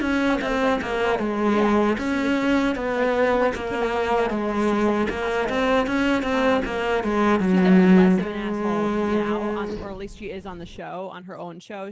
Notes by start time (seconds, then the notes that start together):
0.00 C#4
0.41 C4
0.81 A#3
1.19 G#3
1.98 C#4
2.75 B3
3.54 A#3
4.30 G#3
5.09 A#3
5.49 C4
5.87 C#4
6.22 C4
6.65 A#3
7.03 G#3
7.40 F#3
8.20 G#3